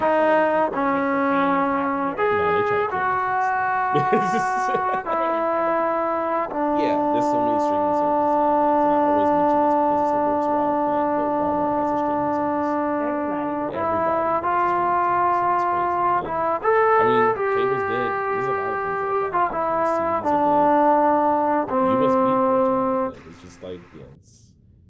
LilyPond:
\new Staff \with { instrumentName = "trombone" } { \time 4/4 \tempo 4 = 83 dis'4 cis'2 gis'4 | fis'2. e'4~ | e'4 d'2.~ | d'1~ |
d'2. e'4 | f'2~ f'8 e'8 a'4 | g'2~ g'8. f'16 e'4 | d'2 c'2 | }